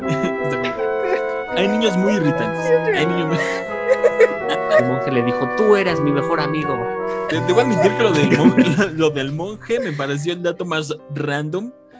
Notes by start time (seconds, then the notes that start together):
0.00 C4 E4 G4 E5
0.37 B3
0.75 A3 C5 F#5
1.46 B3 D#4 B4
2.20 E3 E4 G#5
2.56 D#4
2.92 F#3 C#4 A#4 F#5
3.28 E5
3.66 G#3 G#4 B4
4.39 A#3 F#4 C#5
5.12 B3 B4 D5
5.83 E3 G4 C#5
6.59 F#3 F#4 A#4
6.98 E4
7.33 B2 D4 F#4 B4